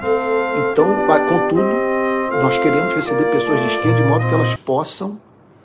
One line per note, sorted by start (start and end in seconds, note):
0.00 0.76 A3
0.00 0.76 C4
0.00 0.76 A4
0.00 0.77 F5
0.76 1.52 B3
0.76 1.52 D4
0.76 2.27 G4
0.76 1.53 D5
1.52 3.04 C4
1.52 2.29 C4
1.52 2.30 D#5
2.27 3.05 A3
2.27 4.55 F4
2.27 3.06 F5
3.06 3.44 A#3
3.06 3.82 A#3
3.06 4.18 D5
3.44 3.81 A3
3.82 4.56 A#2
3.82 4.19 A#3
4.18 4.56 C4
4.18 4.56 D#5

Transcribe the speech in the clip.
Então, contudo, nós queremos receber pessoas de esquerda de modo que elas possam